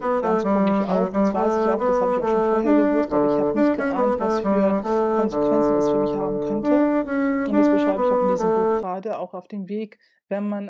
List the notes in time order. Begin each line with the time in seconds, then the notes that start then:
0.01 B3
0.21 A3
0.43 G3
0.87 F#3
1.13 G3
1.33 A3
1.78 B3
2.20 A3
2.63 D4
3.09 D3
3.55 D4
3.77 C#4
3.94 B3
4.19 A3
4.43 G3
4.82 A3
5.30 D3
6.61 D4
7.05 C#4
7.51 D4
7.95 B3
8.37 A3